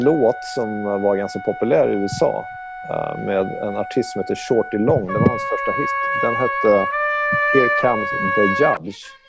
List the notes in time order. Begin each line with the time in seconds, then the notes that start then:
0.00 F#5
5.08 C#5
6.91 D5
7.82 C#5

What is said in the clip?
låt som var ganska populär i USA med en artist som heter Shorty Long. Det var hans största hit. Den hette Here comes the judge.